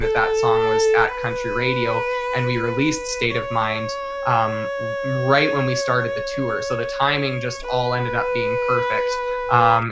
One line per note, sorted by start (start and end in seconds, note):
0.01 1.08 A4
1.08 3.26 B4
3.29 7.63 C#5
7.63 9.81 B4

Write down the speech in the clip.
that that song was at country radio, and we released State of Mind um, right when we started the tour. So the timing just all ended up being perfect. Um,